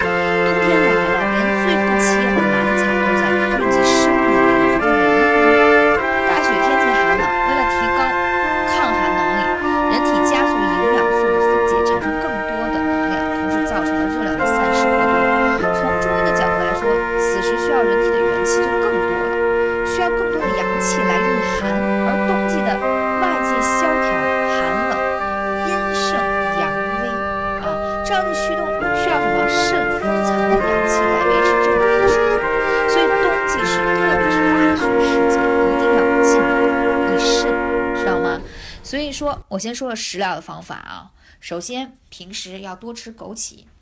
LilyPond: <<
  \new Staff \with { instrumentName = "trumpet" } { \time 4/4 \tempo 4 = 50 f''4 d''2 c''4 | f''4 g''4 a''2 | ais''2 g''2 | f''4 dis''4 d''2~ |
d''2. dis''4~ | dis''4 d''2 dis''4 | f''4 dis''4 d''4 c''4~ | c''4 ais'2. | }
  \new Staff \with { instrumentName = "trumpet" } { \time 4/4 c''2 b'4 g'4 | d''4 c''2. | d''2 ais'2 | c''4 a'4 ais'2~ |
ais'4 c''4 b'4 c''4~ | c''4 ais'2.~ | ais'4. c''4 ais'4. | a'4 f'2. | }
  \new Staff \with { instrumentName = "cello" } { \time 4/4 a'4 g'4 f'4 e'4 | a'4 g'4 f'2~ | f'2 dis'2 | c'4 f'2.~ |
f'4 a'4 g'2~ | g'1 | f'4 g'8 f'4 g'16 gis'16 g'4 | f'8 dis'8 cis'2. | }
  \new Staff \with { instrumentName = "bassoon" } { \time 4/4 f4 g2 c4 | d'4 e'4 f'4 dis'4 | d'4 ais4 dis'2 | a4 f4 ais2~ |
ais4 fis4 g4 c'4~ | c'4 g2. | d4 g8 a8 ais4 dis4 | f4 ais2. | }
>>